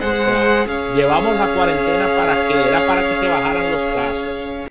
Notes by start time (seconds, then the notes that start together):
0.00 G#3 G#4 C5 F#5
0.66 C#4 C#5 F5